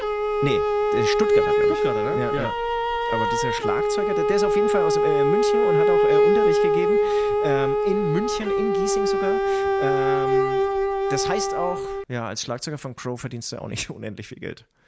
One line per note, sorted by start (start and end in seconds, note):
0.00 2.40 G#4
2.43 3.61 A#4
3.61 8.41 G#4
8.44 12.04 G4